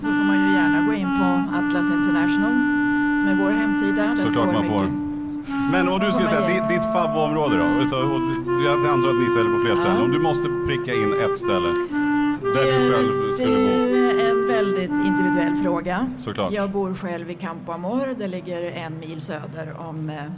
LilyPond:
\new Staff \with { instrumentName = "clarinet" } { \time 4/4 \tempo 4 = 121 d'2 cis'4 d'4~ | d'1~ | d'2. cis'4 | a2. d'4 |
e'4 f'2.~ | f'2 g'4 f'4 | d'4 g'2 a'4 | g'2 d'2 | }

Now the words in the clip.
så får man ju gärna gå in på Atlas International som är vår hemsida. Där Såklart står man får. mycket. Men om du skulle säga ditt, ditt favvoområde då? Alltså, och jag antar att ni säljer på fler Ja. ställen. Om du måste pricka in ett ställe där Det- du själv skulle det bo. är en väldigt individuell fråga. Såklart. Jag bor själv i Campo Amor, det ligger en mil söder om eh,